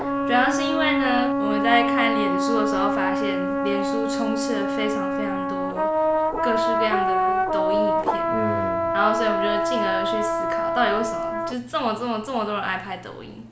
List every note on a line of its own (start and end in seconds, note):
0.00 5.75 C#4
5.75 6.33 D#4
6.35 6.90 E4
6.90 7.47 F#4
7.47 8.05 D#4
8.09 11.54 E4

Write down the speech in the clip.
主要是因为呢，我们在看脸书的时候发现，脸书充斥了非常非常多各式各样的抖音影片。嗯。然后，所以我们就进而去思考，到底为什么就这么这么这么多人爱拍抖音？